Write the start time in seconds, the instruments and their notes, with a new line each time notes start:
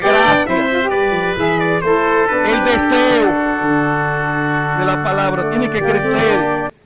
0.00 tuba B3, saxophone G4, oboe D5, trumpet G5
0.24 saxophone D4
0.46 tuba C4, saxophone E4, oboe C5, trumpet E5
0.71 saxophone F4
0.81 saxophone G4
0.89 tuba G3, oboe B4, trumpet D5
1.11 tuba F3
1.36 tuba E3, saxophone G#4, trumpet E5
1.59 trumpet D5
1.81 tuba A3, saxophone E4, oboe A4, trumpet C5
2.27 tuba B3, saxophone D4, trumpet B4
2.49 tuba C4, oboe G4
2.72 tuba D4, trumpet A4
3.21 oboe F#4
3.61 tuba D3
5.34 saxophone A3, trumpet D5
5.78 tuba G3, saxophone A#3, oboe G4
6.01 tuba A3, saxophone C4
6.23 tuba A#3, saxophone D4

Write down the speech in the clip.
gracia, el deseo de la palabra. Tiene que crecer